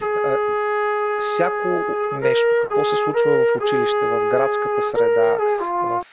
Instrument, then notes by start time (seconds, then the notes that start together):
trombone
0.00 G#4
2.21 A#4
2.70 G#4
3.14 A#4
3.59 G#4
4.94 A#4
5.38 G#4
5.59 F4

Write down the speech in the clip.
А, всяко нещо, какво се случва в училище, в градската среда, в